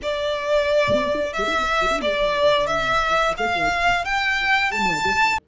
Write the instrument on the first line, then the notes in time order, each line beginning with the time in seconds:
violin
0.02 D5
1.33 E5
2.01 D5
2.66 E5
3.37 F5
4.04 G5
4.71 A5